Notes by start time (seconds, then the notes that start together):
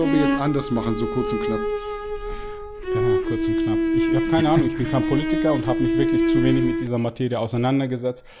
0.02 C#4
0.40 G#4
2.82 F#4
3.23 E4
4.82 D#4
5.64 E4